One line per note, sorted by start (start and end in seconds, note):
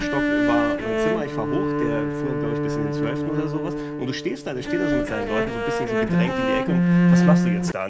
0.00 0.78 D4
0.80 1.19 A3
1.19 4.64 D3
4.65 5.06 D4
5.09 5.27 A#3
5.27 5.47 A3
5.47 5.87 A#3
5.87 6.07 A3
6.08 6.26 F3
6.26 6.66 C4
6.66 7.68 F3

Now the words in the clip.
Stock war mein Zimmer. Ich fahr hoch, der fuhr, glaube ich, bis in den 12. oder sowas. Und du stehst da, der steht da so mit seinen Leuten so ein bisschen so gedrängt in die Ecke. Und was machst du jetzt da?